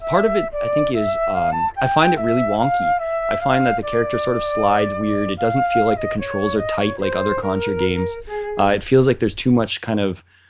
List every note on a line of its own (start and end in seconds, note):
0.00 0.51 E5
0.52 0.93 D5
0.93 1.34 E5
1.34 1.51 F5
1.51 1.72 A5
1.76 2.16 G5
2.16 2.57 E5
2.58 2.99 F5
2.99 3.40 E5
3.40 3.81 F5
3.81 5.35 D5
5.36 5.96 F5
5.96 6.17 D#5
6.18 6.57 C#5
6.57 6.77 D#5
6.78 6.98 C#5
7.01 7.41 C5
7.41 8.23 A#4
8.27 8.68 G#4